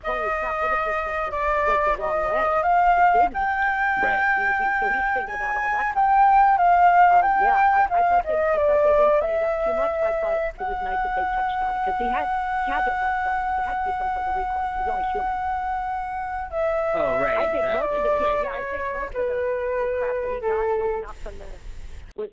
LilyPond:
\new Staff \with { instrumentName = "flute" } { \time 4/4 \tempo 4 = 91 dis''2 d''4 dis''4 | f''4 g''2. | gis''4 g''4 f''4 g''4 | f''8 dis''8 d''4 e''2 |
fis''1~ | fis''1~ | fis''4 e''2 d''4 | cis''4 b'2 a'4 | }